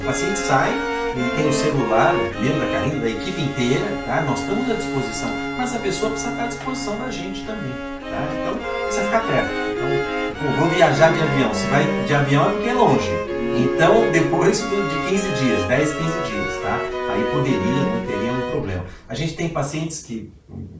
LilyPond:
<<
  \new Staff \with { instrumentName = "violin" } { \time 4/4 \tempo 4 = 103 f''4 fis''4 f''8 dis''8 cis''4 | dis''4 f''2.~ | f''1~ | f''4.~ f''16 dis''4 f''4 fis''16~ |
fis''8. f''4 fis''4 f''4 e''16~ | e''16 dis''2~ dis''8 cis''4~ cis''16~ | cis''4 f''4 gis''4 e''4 | fis''8 e''8 dis''4 cis''4 dis''4 | }
  \new Staff \with { instrumentName = "violin" } { \time 4/4 gis'4 ais'4 c''4 ais'4 | gis'1~ | gis'1~ | gis'2~ gis'8. c''4 cis''16~ |
cis''16 gis'4. ais'8 c''8 cis''4~ cis''16~ | cis''4.~ cis''16 c''4 gis'4~ gis'16~ | gis'4 cis''4 dis''4 cis''4~ | cis''4 b'4 ais'4 b'4 | }
  \new Staff \with { instrumentName = "viola" } { \time 4/4 cis'2 c'4 f'4 | dis'4 cis'2.~ | cis'1~ | cis'4.~ cis'16 dis'4 gis'4 cis'16~ |
cis'16 dis'8 f'8 dis'8 cis'8 dis'8 f'8 cis'8 ais'16~ | ais'8. gis'2 f'4~ f'16~ | f'4 gis'2. | fis'1 | }
  \new Staff \with { instrumentName = "cello" } { \time 4/4 cis'8 c'8 ais4 a4 ais4 | c'4 cis'2 cis4~ | cis1~ | cis8. cis'4 c'4 ais8 gis8 ais16~ |
ais16 c'8 cis'8 c'8 ais4 gis4 g16~ | g8. gis2 cis4~ cis16~ | cis4 cis'4 c'4 cis'8 b8 | ais4 b4 fis4 b4 | }
>>